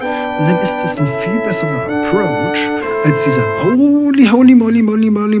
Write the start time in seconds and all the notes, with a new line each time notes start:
0.00 B3 D4 B4 G5
0.93 C#4 E4 A4 E5
1.87 D4 F#5
2.81 A3 E4 C5